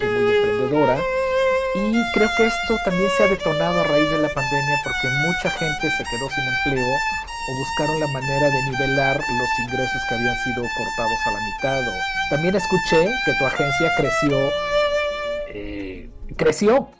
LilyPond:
\new Staff \with { instrumentName = "violin" } { \time 4/4 \tempo 4 = 124 gis'4. ais'8 c''2 | f''2 cis''4 d''4~ | d''4 a''4 fis''4~ fis''16 g''16 fis''8 | g''8 ais''8 g''4 a''4 ais''4~ |
ais''4 a''4 g''4 a''4 | g''2 a''2 | g''2 a''4 g''4 | f''4 e''8 d''2~ d''8 | }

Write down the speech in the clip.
y muy emprendedora. Y creo que esto también se ha detonado a raíz de la pandemia porque mucha gente se quedó sin empleo o buscaron la manera de nivelar los ingresos que habían sido cortados a la mitad. O... También escuché que tu agencia creció, eh, creció,